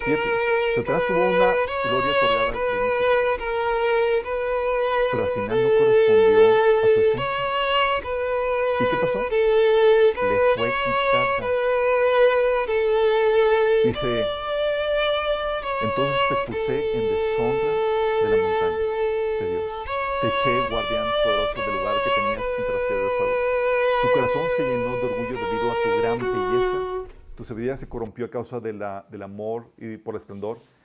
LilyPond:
\new Staff \with { instrumentName = "violin" } { \time 4/4 \tempo 4 = 71 ais'4 b'4 cis''4 b'4 | ais'4 b'4. a'4.~ | a'8 cis''4 b'4. a'4 | b'8 cis''4 b'4. a'4~ |
a'8 d''2 cis''4 a'8~ | a'2.~ a'8 cis''8~ | cis''8 d''4 cis''4 b'4.~ | b'2 ais'4 fis'4 | }